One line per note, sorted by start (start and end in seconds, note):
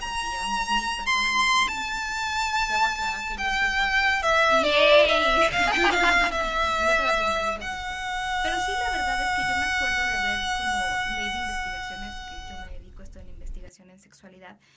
0.00 1.06 A#5
1.06 1.67 C6
1.67 3.36 A5
3.38 4.22 G5
4.22 4.63 E5
4.63 5.05 D5
5.08 5.50 E5
5.51 5.71 F5
5.71 5.91 G5
5.91 6.31 F5
6.31 7.57 E5
7.61 12.68 F#5